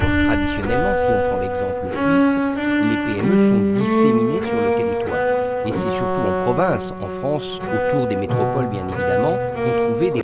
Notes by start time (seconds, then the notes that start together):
0.00 D4
0.64 B3
1.94 C#4
2.55 D4
3.21 G3
3.79 A3
4.44 A#3
5.08 B3
5.75 F#3
7.66 B3
8.29 B2
8.94 B3
9.55 A#3